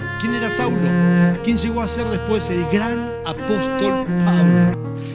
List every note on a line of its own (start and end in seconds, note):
0.00 0.67 F4
0.67 1.34 F3
1.36 3.38 A#3
3.38 4.05 C4
4.06 4.74 F3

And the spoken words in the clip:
¿Quién era Saulo? ¿Quién llegó a ser después el gran apóstol Pablo?